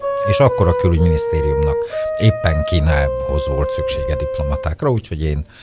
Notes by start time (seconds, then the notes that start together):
0.00 C#5
0.46 B4
0.96 A#4
1.90 D#5
2.87 C5